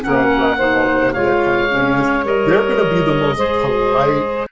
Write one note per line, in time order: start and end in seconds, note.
0.00 0.56 C#4
0.00 0.57 A#4
0.00 1.13 F#5
0.07 1.15 A#3
0.57 1.14 D#4
0.57 1.13 C5
1.13 2.24 G#3
1.13 1.68 F4
1.13 3.35 C#5
1.13 2.24 F5
1.68 2.24 C#4
2.24 3.35 G3
2.24 3.35 A#4
2.24 4.47 D#5
3.35 4.46 G#3
3.35 4.47 G#4
3.35 4.47 C5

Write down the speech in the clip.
drugs rock and roll whatever their kind of thing is they're going to be the most polite